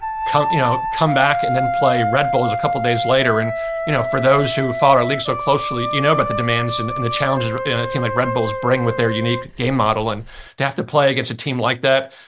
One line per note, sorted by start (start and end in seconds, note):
0.00 1.05 A5
1.05 3.16 F5
3.16 5.24 E5
5.24 7.35 D5
7.35 9.45 C5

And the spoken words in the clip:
come you know come back and then play Red Bulls a couple days later. And you know, for those who follow our league so closely, you know about the demands and, and the challenges you know, a team like Red Bulls bring with their unique game model. And to have to play against a team like that